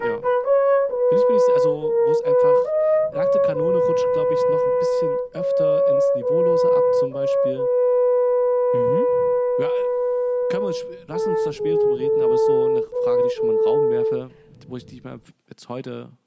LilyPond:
\new Staff \with { instrumentName = "horn" } { \time 4/4 \tempo 4 = 135 ais'8 b'8 cis''4 b'2 | ais'4 b'4 dis''4 cis''4 | b'1 | cis''2 b'2 |
cis''4 b'2.~ | b'1~ | b'4 a'4 gis'4 a'4~ | a'4 b'4 a'2 | }